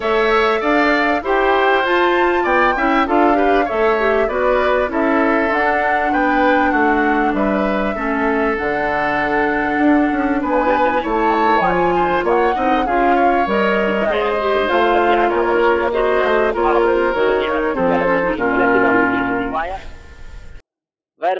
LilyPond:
<<
  \new Staff \with { instrumentName = "flute" } { \time 4/4 \tempo 4 = 98 e''4 f''4 g''4 a''4 | g''4 f''4 e''4 d''4 | e''4 fis''4 g''4 fis''4 | e''2 fis''2~ |
fis''4 gis''4 a''4 gis''4 | fis''4 f''4 dis''2 | f''4 cis''4 dis''4 cis''8 c''8 | cis''4 c''4 ais'2 | }
  \new Staff \with { instrumentName = "oboe" } { \time 4/4 cis''4 d''4 c''2 | d''8 e''8 a'8 b'8 cis''4 b'4 | a'2 b'4 fis'4 | b'4 a'2.~ |
a'4 b'4 cis''4. c''8 | cis''8 dis''8 gis'8 cis''4. c''4~ | c''4 ais'4 c''4 ais'4~ | ais'4 a'4 f'2 | }
  \new Staff \with { instrumentName = "clarinet" } { \time 4/4 a'2 g'4 f'4~ | f'8 e'8 f'8 g'8 a'8 g'8 fis'4 | e'4 d'2.~ | d'4 cis'4 d'2~ |
d'2 e'4 f'4~ | f'8 dis'8 f'4 ais'4 gis'8 g'8 | f'2 fis'4 f'4 | fis'8 dis'8 c'8 cis'16 dis'16 cis'2 | }
  \new Staff \with { instrumentName = "bassoon" } { \time 4/4 a4 d'4 e'4 f'4 | b8 cis'8 d'4 a4 b4 | cis'4 d'4 b4 a4 | g4 a4 d2 |
d'8 cis'8 b4 a4 f4 | ais8 c'8 cis'4 g4 gis4 | a4 ais4. a8 ais4 | dis4 f4 ais,2 | }
>>